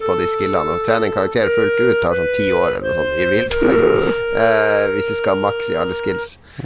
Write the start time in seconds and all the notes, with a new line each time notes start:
0.00 A4
1.40 A#4
2.08 B4
2.81 C5
3.49 A#4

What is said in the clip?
på de skillene. Å trene en karakter fullt ut tar sånn ti år eller noe sånt i real time. eh, hvis du skal ha maks i alle skills.